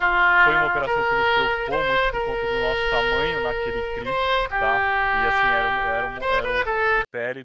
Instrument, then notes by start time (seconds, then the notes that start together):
oboe
0.00 F4
0.86 A#4
1.71 C5
2.12 A#4
4.05 C5
4.50 G4
6.20 C5
6.43 B4
6.65 A4